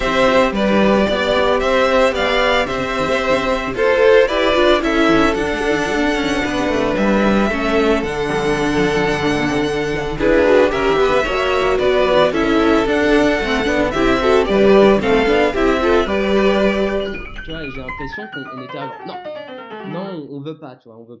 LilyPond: <<
  \new Staff \with { instrumentName = "violin" } { \time 4/4 \tempo 4 = 112 e''4 d''2 e''4 | f''4 e''2 c''4 | d''4 e''4 fis''2~ | fis''4 e''2 fis''4~ |
fis''2. b'4 | e''2 d''4 e''4 | fis''2 e''4 d''4 | f''4 e''4 d''2 | }
  \new Staff \with { instrumentName = "violin" } { \time 4/4 c''4 b'4 d''4 c''4 | d''4 c''2 a'4 | b'4 a'2. | b'2 a'2~ |
a'2. gis'4 | ais'8 b'8 cis''4 b'4 a'4~ | a'2 g'8 a'8 b'4 | a'4 g'8 a'8 b'2 | }
  \new Staff \with { instrumentName = "viola" } { \time 4/4 g'1~ | g'2. a'4 | g'8 f'8 e'4 d'2~ | d'2 cis'4 d'4~ |
d'2. e'8 fis'8 | g'4 fis'2 e'4 | d'4 c'8 d'8 e'8 fis'8 g'4 | c'8 d'8 e'8 f'8 g'2 | }
  \new Staff \with { instrumentName = "cello" } { \time 4/4 c'4 g4 b4 c'4 | b4 c'2 f'4 | e'8 d'8 cis'4 d'4. cis'8 | b8 a8 g4 a4 d4~ |
d2. d'4 | cis'8 b8 ais4 b4 cis'4 | d'4 a8 b8 c'4 g4 | a8 b8 c'4 g2 | }
>>